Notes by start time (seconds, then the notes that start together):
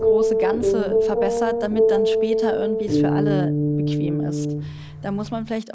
0.00 A3
0.60 G3
0.89 A3
1.14 A#3
1.73 A3
2.88 D3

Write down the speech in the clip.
große Ganze verbessert, damit dann später irgendwie es für alle bequem ist. Da muss man vielleicht